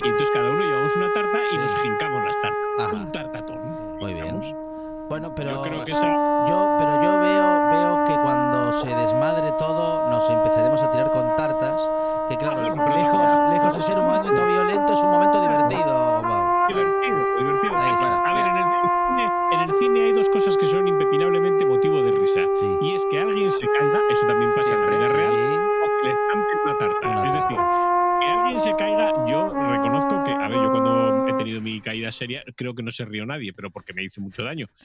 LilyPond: \new Staff \with { instrumentName = "trombone" } { \time 4/4 \tempo 4 = 61 gis'2. dis'4~ | dis'2 d'2~ | d'4 dis'2.~ | dis'4 d'4 dis'8 gis'8 d'4 |
dis'8 f'8 g'4 f'2 | g'1 | gis'2.~ gis'8 fis'8 | f'4 dis'4 cis'4 c'4 | }